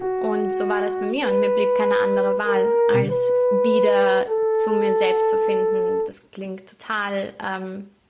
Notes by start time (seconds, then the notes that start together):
0.00 F#4
1.22 B4
2.44 A#4
3.08 B4
4.27 A4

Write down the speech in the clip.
Und so war das bei mir und mir blieb keine andere Wahl, als wieder zu mir selbst zu finden. Das klingt total ähm,